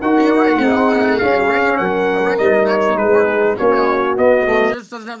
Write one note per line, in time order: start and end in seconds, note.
0.00 0.58 D#4
0.00 0.62 F#4
0.00 0.59 A#4
0.00 1.18 F#5
0.58 1.17 C4
0.58 1.20 D#4
0.58 1.79 G#4
1.18 2.38 C#4
1.18 1.79 C#4
1.18 1.77 F5
1.77 2.39 F#3
1.77 2.97 A#4
1.77 2.37 F#5
2.37 2.96 G3
2.37 3.57 D#4
2.37 2.67 D#5
2.67 2.97 C#5
2.96 3.55 G#3
2.96 3.56 G#4
2.96 3.56 B4
3.56 4.17 A#3
3.56 4.16 C#4
3.56 4.74 F#4
3.56 4.17 C#5
4.17 4.45 B3
4.17 4.74 B3
4.17 4.74 D#5
4.45 4.74 A3